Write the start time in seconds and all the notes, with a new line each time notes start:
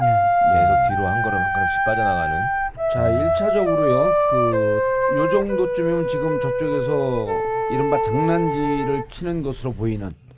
0.00 F5
0.89 G5
2.76 E5
3.66 D5
4.52 C5
5.48 B4
7.26 A4